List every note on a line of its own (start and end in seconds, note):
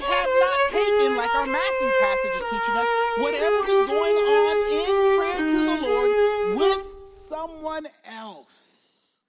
0.00 0.24 C#5
0.24 0.47 C5
0.47 0.72 C#5
0.73 1.21 G#4
1.21 1.45 A#4
1.46 2.40 C5
2.40 3.37 A#4
3.39 3.63 G#4
3.65 3.89 G4
3.89 4.85 G#4
4.85 5.34 G4
5.37 5.84 D#4
5.84 6.57 G#4
6.57 6.82 G4